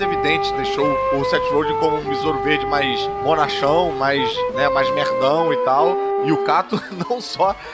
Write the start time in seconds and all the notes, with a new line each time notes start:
0.00 G4
0.79 C5
1.18 B4
1.61 A4
2.01 G4
4.14 A4
4.33 B4
4.52 C5
5.32 B4
5.74 G4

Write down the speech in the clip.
evidente, deixou o Seth Rogen como um besouro verde mais bonachão, mais, né, mais merdão e tal. E o Kato, não só